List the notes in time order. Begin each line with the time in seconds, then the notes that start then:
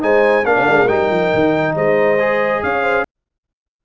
0.00 G#3 D#4 C5 G#5
0.44 A#3 D4 A#4 F5
0.68 G#3
0.87 G3 D#4 G5
1.10 F3
1.33 D#3
1.75 G#3 C5 D#5
2.19 G#4
2.62 C#4 C#5 F5
2.82 C5